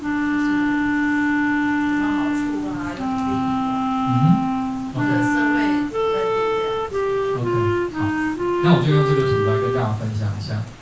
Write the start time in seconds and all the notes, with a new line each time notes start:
0.00 D4
2.97 C4
4.95 D4
5.91 A4
6.90 G4
7.41 F4
7.90 D#4
8.36 F4
8.87 G4